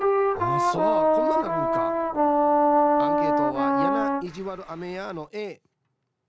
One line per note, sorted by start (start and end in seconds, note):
0.00 0.35 G4
0.39 0.74 F4
0.76 1.45 D#4
1.45 2.14 E4
2.14 3.54 D4
3.54 4.24 C#4